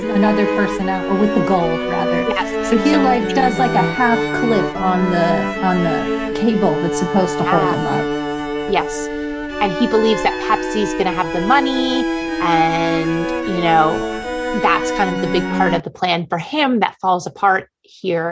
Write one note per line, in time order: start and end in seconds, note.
0.00 0.78 G#3
0.00 0.80 D#4
0.00 0.81 G#4
0.00 0.79 B4
0.78 1.57 A#3
0.78 1.59 C#4
0.78 2.37 F#4
0.78 1.59 C#5
1.59 2.37 B3
1.59 2.38 B3
1.59 2.38 D5
2.37 2.76 A3
2.37 3.17 C#4
2.37 3.54 A4
2.37 3.19 E5
2.76 3.15 G3
3.18 3.54 F#3
3.18 5.55 D4
3.18 4.74 F#5
3.54 3.94 E3
3.54 3.94 G4
3.98 4.74 D3
3.98 4.33 A4
4.33 4.72 F#4
4.74 5.53 G3
4.74 5.54 B4
4.74 6.32 E5
5.54 6.31 A3
5.54 6.32 C#4
5.54 9.49 A4
6.31 8.68 D3
6.31 9.48 D4
6.31 9.49 F#5
8.69 10.27 D4
9.49 11.05 F#4
9.49 9.89 D5
9.49 11.06 A5
9.89 10.25 C5
10.25 11.06 D#4
10.25 12.62 B4
11.05 14.21 E4
11.05 12.25 E4
11.05 13.41 G#5
12.28 12.65 D#4
12.65 13.04 C#4
12.65 14.23 C#5
13.06 13.45 B3
13.41 14.22 A3
13.41 15.78 F#5
14.22 15.01 B3
14.22 15.02 D#4
14.22 15.41 B4
15.01 15.80 F#3
15.01 15.80 C#4
15.41 15.80 A#4